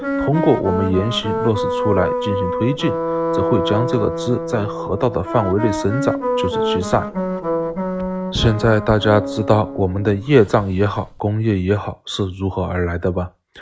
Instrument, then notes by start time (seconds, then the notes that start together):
bassoon
0.00 C#4
0.31 D#4
0.63 A3
0.91 G#3
1.22 A3
1.52 B3
2.78 E3
5.23 E4
5.57 D#4
5.87 C#4
6.20 B3
6.50 A3
6.80 G#3
7.14 F#3
7.41 E3
7.75 F#3
8.35 G#3
8.96 C#3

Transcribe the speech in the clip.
通过我们言行落实出来进行推进。则会将这个知在河道的范围内生长，就是积善。现在大家知道我们的业障也好，功业也好是如何而来的吧？